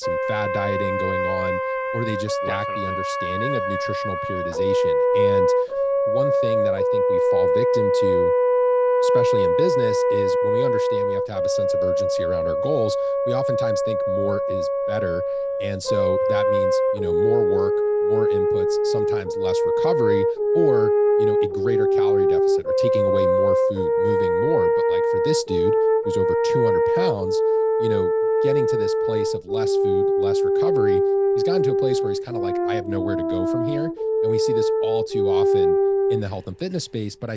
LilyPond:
\new Staff \with { instrumentName = "horn" } { \time 4/4 \tempo 4 = 53 c''2 cis''2 | b'4 cis''4 b'2~ | b'2 cis''2~ | cis''2 c''4 gis'4~ |
gis'4 ais'4 gis'4 g'4 | c''4 ais'4. a'8 ais'4 | a'2 g'2~ | g'8 f'8 e'4 a'4 g'4 | }